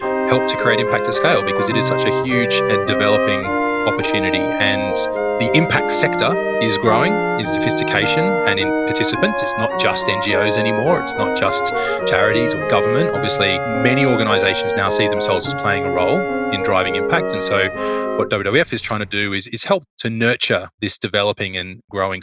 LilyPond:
<<
  \new Staff \with { instrumentName = "trumpet" } { \time 4/4 \tempo 4 = 105 c''2 d''4 c''4 | d''4 dis''4 f''4 g''4~ | g''4 f''2 dis''4 | f''4 g''4 f''4 fis''4 |
gis''4 ais''4 gis''4 fis''4 | f''4 dis''2 f''4~ | f''4 g''4 gis''8 fis''8 f''4~ | f''2 dis''2 | }
  \new Staff \with { instrumentName = "horn" } { \time 4/4 g'4 c''4. b'8 g'4 | b'4 c''4 ais'2 | c''2 f'4 ais'4 | gis'4 fis'4 ais'2 |
cis''2 c''4 ais'4 | gis'8 cis''4. c''4 cis''4~ | cis''2 c''4 gis'4~ | gis'4 ais'2 gis'8 fis'8 | }
  \new Staff \with { instrumentName = "trombone" } { \time 4/4 dis'4. f'8 g'8. f'16 dis'4 | g'2 f'4 dis'4~ | dis'2 d'4 dis'4 | d'4 dis'4 d'4 dis'4 |
f'4 fis'8 f'8 dis'4 cis'8 dis'8 | f'8 fis'16 gis'16 ais'4 gis'2~ | gis'4 ais'4 dis'4 cis'4~ | cis'2. c'4 | }
  \new Staff \with { instrumentName = "tuba" } { \time 4/4 c'4 gis4 g4 c4 | g4 c'4 d'4 dis'8 d'8 | c'8 ais8 gis8 g8 gis8 f8 g4 | f4 dis4 ais4 dis'4 |
cis'4 fis4 gis4 ais8 c'8 | cis'8 ais8 fis8 dis8 gis4 cis4 | c'4 ais4 gis4 cis4 | cis'8 c'8 ais8 gis8 fis4 gis4 | }
>>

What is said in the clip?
help to create impact at scale because it is such a huge and developing opportunity. And the impact sector is growing in sophistication and in participants. It's not just NGOs anymore. It's not just charities or government. Obviously, many organizations now see themselves as playing a role in driving impact. And so, what WWF is trying to do is, is help to nurture this developing and growing